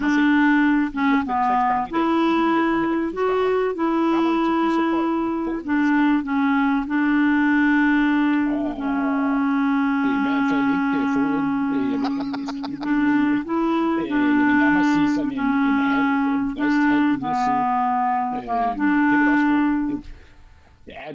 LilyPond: \new Staff \with { instrumentName = "clarinet" } { \time 4/4 \tempo 4 = 96 d'4. cis'8 b4 e'4~ | e'4 fis'4 e'2~ | e'4 d'4 cis'4 d'4~ | d'2 cis'2~ |
cis'1~ | cis'8 d'4 e'4 d'4.~ | d'8 cis'2 d'4 b8~ | b4. ais8 d'2 | }